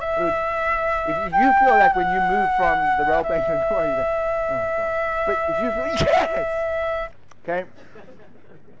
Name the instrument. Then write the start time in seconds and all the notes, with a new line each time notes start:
flute
0.00 E5
1.31 G5
1.93 F#5
3.22 E5